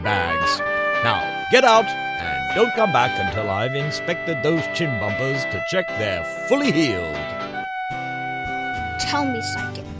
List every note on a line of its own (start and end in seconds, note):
0.03 0.27 B4
0.27 0.55 C#5
0.58 1.13 D5
1.13 2.24 G5
2.24 2.77 F#5
2.77 3.32 G5
3.34 7.51 E5
7.53 9.71 F#5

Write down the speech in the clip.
bags. Now, get out and don't come back until I've inspected those chin bumpers to check they're fully healed. Tell me, psychic.